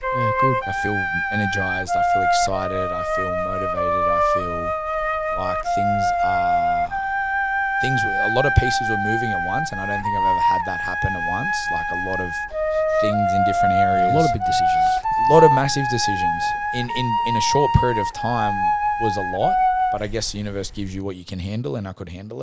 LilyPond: \new Staff \with { instrumentName = "flute" } { \time 4/4 \tempo 4 = 96 c''4 g''2 f''4 | dis''2 d''4 dis''4~ | dis''4 f''2 g''4~ | g''2.~ g''8 gis''8 |
ais''4 gis''2. | dis''4 f''2 fis''4 | a''4 gis''2 ais''4~ | ais''4 gis''2 fis''4 | }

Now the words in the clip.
Yeah, good. I feel energized. I feel excited. I feel motivated. I feel like things are things. A lot of pieces were moving at once, and I don't think I've ever had that happen at once. Like a lot of things in different areas. A lot of big decisions. a lot of massive decisions in in in a short period of time was a lot. But I guess the universe gives you what you can handle, and I could handle